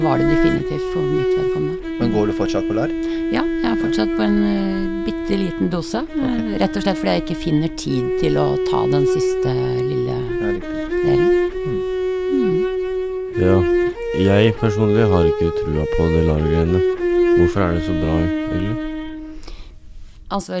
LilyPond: \new Staff \with { instrumentName = "viola" } { \time 4/4 \tempo 4 = 99 e'4 fis'2 e'4~ | e'1~ | e'2 dis'2~ | dis'4 fis'2.~ |
fis'4 f'8 dis'8 f'4 fis'4~ | fis'2 f'4 ais'4 | gis'2 ais'4 gis'8 fis'8 | f'4 dis'2. | }